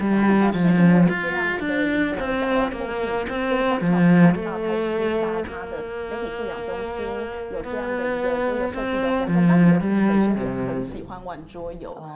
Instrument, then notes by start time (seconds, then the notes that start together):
cello
0.00 G3
0.53 F3
1.08 F4
1.59 D4
2.19 C4
2.71 A#3
3.29 C4
3.81 F3
4.35 A3
5.47 A#3
7.64 B3
8.73 C4
9.27 F3
9.80 G3
10.35 C3